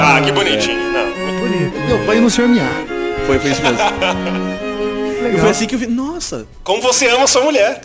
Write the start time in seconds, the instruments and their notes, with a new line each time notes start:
0.00 viola C#4, cello C#4, violin G#4 F5
0.30 viola D#4, violin F#5
0.56 viola F4, violin C#5 G#5
1.14 cello F#3, viola F#4, violin A#5
1.43 viola F4
1.70 cello G#3, viola D#4, violin C5 G#5
2.27 cello A#3, viola C#4, violin A#4 F#5
2.56 cello C4, viola D#4
2.85 cello C#4, viola F4, violin G#4 F5
3.12 cello C4, viola D#4
3.42 cello A#3, viola C#4, violin A#4
3.73 cello G#3
3.99 cello F#3, violin D#5
4.56 cello G#3, viola C4, violin G#4
5.15 cello C#3, viola G#3, violin F5